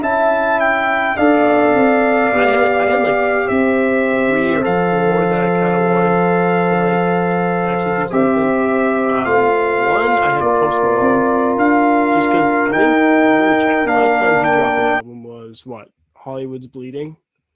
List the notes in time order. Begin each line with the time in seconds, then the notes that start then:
0.00 C#4 E4 E5 A5
0.59 G5
1.17 D4 A4 D5 F5
1.74 C4
2.32 B3 G4
3.45 C4 C5 E5
4.61 F3 A4 F5
8.10 C4 G4 E5
9.24 A3 F4 F5
10.39 A#3 A#4 D5
11.00 C4
11.56 D4 F5
12.71 D#4 G5
13.84 A#3 D4 F5
14.44 G5